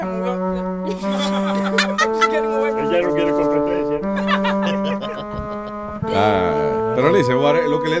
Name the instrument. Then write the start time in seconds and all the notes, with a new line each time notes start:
bassoon
0.00 F#3
1.00 G3
1.98 A3
3.00 D3
4.00 G3
5.00 G#3
6.01 A3
6.99 B3